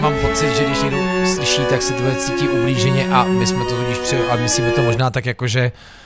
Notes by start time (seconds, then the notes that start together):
0.00 A3 C#4 A4 E5
0.69 G#3 B4
0.90 F#3 F#4 C#5 A5
1.35 B3 D5 G#5
1.81 C#4 C#5
2.28 F4
2.72 F#3 F#4 A#5
3.61 B3 D#5
4.06 F4 G#5
4.30 D#4
4.50 A#3 F4 D5